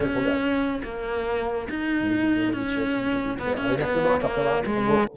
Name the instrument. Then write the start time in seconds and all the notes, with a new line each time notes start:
cello
0.00 C#4
0.83 A#3
1.69 D#4
2.53 C#4
3.38 B3
3.57 C#4
3.81 B3
4.20 A#3
4.66 G#3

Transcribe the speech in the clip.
je voda nejvíc zenový čaj, co může být. Že jo? Ale jinak to byla kapela, nebo